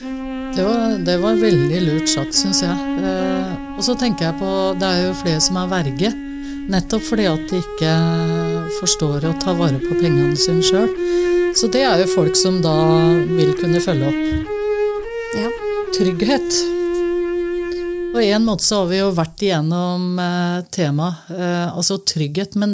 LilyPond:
\new Staff \with { instrumentName = "viola" } { \time 4/4 \tempo 4 = 104 c'2 f'4 dis'4 | cis'4. c'8 cis'2~ | cis'1 | dis'4 gis'2. |
cis'4 f'4 fis'4 f'4 | fis'2 f'4 fis'8 f'8 | dis'4 gis'4 ais'4 gis'8 fis'8 | f'1 | }